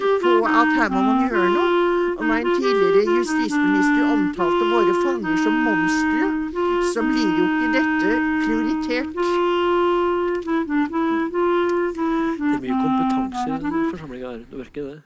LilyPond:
\new Staff \with { instrumentName = "clarinet" } { \time 4/4 \tempo 4 = 138 g'8 f'8 dis'4 c'4 f'4~ | f'4 dis'8 f'8 g'4 f'8 dis'8 | d'2 f'2 | dis'2. f'4 |
dis'1~ | dis'4 f'2. | e'8 d'8 e'4 f'4. e'8~ | e'8 d'8 c'4. b8 c'16 d'16 e'8 | }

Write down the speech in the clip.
på at her må man gjøre noe. Og når en tidligere justisminister omtalte våre fanger som monstre, så blir jo ikke dette prioritert. Det er mye kompetanse i forsamlinga her. Du merker det?